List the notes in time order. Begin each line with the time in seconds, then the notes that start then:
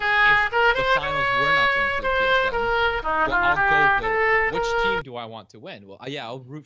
0.00 G#4
0.52 A#4
0.74 C5
1.02 C#5
2.02 C5
2.52 A#4
3.02 D#4
3.30 F4
3.55 G4
4.02 A4
4.53 A#4